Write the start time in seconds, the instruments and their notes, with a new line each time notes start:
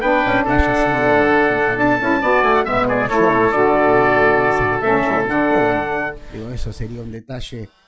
0.00 bassoon B3, saxophone D4, oboe B4, trumpet G5
0.25 bassoon C#4
0.44 bassoon D4, oboe A4, trumpet F#5
0.90 bassoon D3
1.76 bassoon D4, trumpet A5
1.99 bassoon C#4, saxophone E4
2.21 bassoon B3, saxophone F#4, oboe D5
2.42 bassoon A3, trumpet G#5
2.54 trumpet F#5
2.65 bassoon G#3, saxophone B3, oboe E5, trumpet E5
2.88 oboe G#4, trumpet D5
3.08 bassoon A3, saxophone E4, oboe A4, trumpet C#5
3.51 bassoon D3, saxophone F#4, trumpet D5
4.81 bassoon A3, saxophone C#4, trumpet E5
5.05 bassoon A2
5.27 bassoon D3, saxophone D4, trumpet F#5